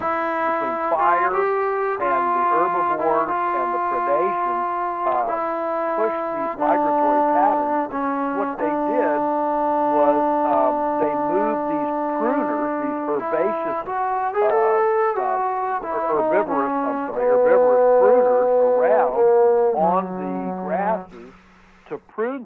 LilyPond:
\new Staff \with { instrumentName = "trombone" } { \time 4/4 \tempo 4 = 91 e'4. f'8 g'4 f'4~ | f'8 e'8 f'2. | e'2 d'2 | cis'4 d'2.~ |
d'1 | e'4 fis'8. gis'16 a'4 fis'4 | e'8 dis'8 cis'4 b2~ | b4 ais4 fis2 | }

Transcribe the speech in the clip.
between fire and the herbivores and the predation uh, pushed these migratory patterns. What they did was um, they moved these pruners, these herbaceous uh, uh, herbivorous, I'm sorry, herbivorous pruners around on the grasses to prune